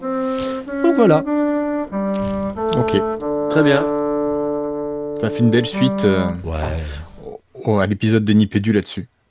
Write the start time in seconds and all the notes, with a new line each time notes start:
0.00 C4
0.66 C#4
1.24 D4
1.91 G3
2.54 A3
3.19 D3
5.71 G3